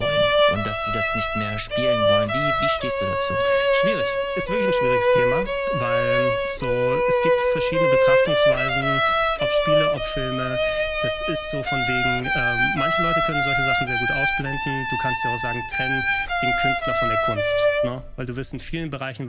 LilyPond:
\new Staff \with { instrumentName = "violin" } { \time 4/4 \tempo 4 = 107 d''4 e''2 d''4 | e''4 cis''2. | b'4.~ b'16 cis''2 b'16~ | b'4.~ b'16 c''4 d''8 e''16 f''16 e''16~ |
e''8. d''4 dis''2~ dis''16~ | dis''8. f''4 g''4 e''4 f''16~ | f''8. g''4 a''2~ a''16 | g''4 f''4 e''4 d''4 | }